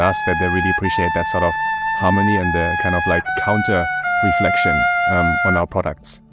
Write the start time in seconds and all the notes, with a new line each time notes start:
0.00 G#5
0.83 A5
2.41 G#5
3.24 F#5
4.03 F5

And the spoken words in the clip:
us that they really appreciate that sort of harmony and the kind of like counter reflection um, on our products.